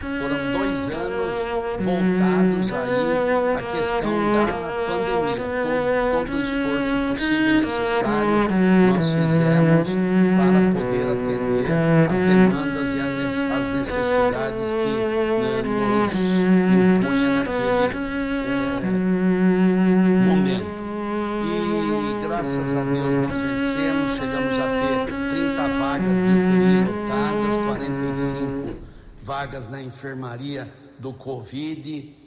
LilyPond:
\new Staff \with { instrumentName = "cello" } { \time 4/4 \tempo 4 = 67 cis'4 ais4 fis4 b4 | ais8 gis8 ais4 b4 cis'4 | dis'8 ais8 gis8 fis8 e4 fis4 | b,4 e8 fis8 cis'4. b8 |
a4. gis8 fis4 cis'8 b8 | cis'4 fis2 gis4~ | gis4 cis4 cis'4 c'4 | cis'4 fis4 gis4 cis4 | }